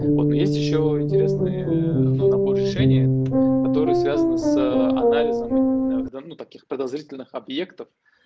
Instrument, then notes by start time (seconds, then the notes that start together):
tuba
0.00 D3
1.09 G3
1.38 F#3
1.66 E3
1.92 C3
2.19 G3
2.78 C3
3.31 C4
3.86 F4
4.13 E4
4.42 D4
4.72 C4
4.99 A#3
5.49 C4